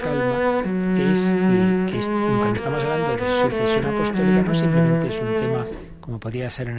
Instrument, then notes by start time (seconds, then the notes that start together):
cello
0.00 B3
0.64 F#3
1.91 G#3
2.57 A#3
3.18 B3
3.50 A3
3.83 G#3
4.14 F#3
4.46 E3
5.07 A3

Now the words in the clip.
calma, es que, que, cuando estamos hablando de sucesión apostólica no simplemente es un tema como podría ser en